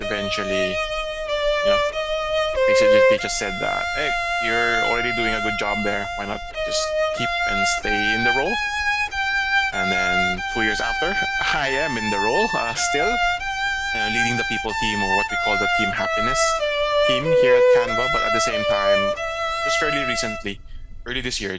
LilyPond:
\new Staff \with { instrumentName = "violin" } { \time 4/4 \tempo 4 = 94 dis''2 d''4 dis''4 | c''4 f''2.~ | f''2~ f''16 dis''4 f''8.~ | f''16 g''4 gis''4 g''4 f''8.~ |
f''16 g''2 a''4.~ a''16 | f''4 g''2 a''4 | f''4 e''4 d''4 b'4 | e''4 d''4 e''2 | }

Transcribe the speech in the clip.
eventually, you know, they just, they just said that, hey, you're already doing a good job there. Why not just keep and stay in the role? And then two years after, I am in the role uh, still, uh, leading the people team or what we call the team happiness team here at Canva. But at the same time, just fairly recently, early this year,